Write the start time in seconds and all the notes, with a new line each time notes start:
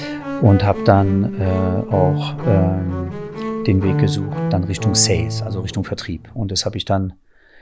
0.00 D4
0.21 C#4
0.47 B3
0.73 A3
0.96 G3
1.44 A3
1.92 D3
2.42 E3
2.89 F#3
3.10 G#3
3.35 A3
3.85 D3
4.32 E3
4.78 A2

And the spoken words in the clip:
und habe dann äh, auch ähm, den Weg gesucht, dann Richtung Sales, also Richtung Vertrieb. Und das habe ich dann,